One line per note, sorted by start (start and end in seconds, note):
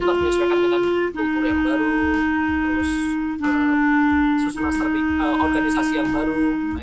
0.00 1.13 F4
1.14 3.39 D#4
3.39 4.52 D4
4.53 6.79 D#4